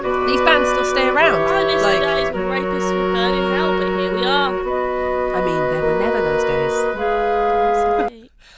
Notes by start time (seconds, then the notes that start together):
0.00 B2 F#4 B4 D5
1.17 E3 G4 C#5 E5
2.32 F#3 F#4 A#4 C#5
4.62 B3 B4 D#5
5.80 A#3
6.94 G#3 G#4 F5